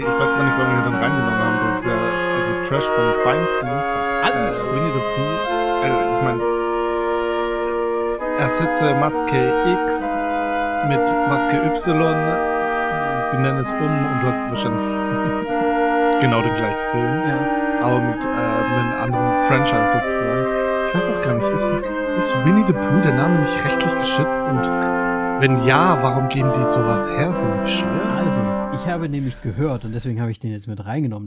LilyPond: <<
  \new Staff \with { instrumentName = "flute" } { \time 4/4 \tempo 4 = 66 ais'4. c''8 cis''4 dis''4 | f''4 dis''4 f''4 d''4~ | d''4 dis''8 f''8 fis''4 f''4~ | f''4 dis''2.~ |
dis''4 f''4 g''2 | gis''4 g''8 f''8 dis''4 d''4 | c''4 b'4 c''4 a'4 | g'4 f'4 e'4 d'4 | }
  \new Staff \with { instrumentName = "oboe" } { \time 4/4 f'4 fis'4 gis'4 ais'8 c''8 | cis''4 c''2 ais'4~ | ais'4 gis'4 ais'4 b'4 | ais'4 g'2 gis'4 |
ais'1 | c''4 d''4. c''4 b'8 | c''4 g'2 f'4 | e'4 d'4 c'2 | }
  \new Staff \with { instrumentName = "clarinet" } { \time 4/4 cis'4. dis'8 f'4 fis'4 | gis'2 f'2~ | f'4 dis'2. | d'4 ais2 c'4 |
dis'4 d'4 dis'2~ | dis'4 d'4 g'4 gis'8 g'16 f'16 | dis'16 d'16 c'8 d'4 c'2~ | c'8 ais8 a8 g16 f16 g2 | }
  \new Staff \with { instrumentName = "bassoon" } { \time 4/4 ais8 gis8 fis4 f4 dis4 | cis4 gis4 a4 ais4~ | ais4 b4 ais4 gis4 | ais4 dis2 gis4 |
g4 ais4 dis'4 d'4 | c'4 b4 c'4 f8 g8 | gis4 g8 f8 e8 c8 f4 | c4 d4 e8 f8 g4 | }
>>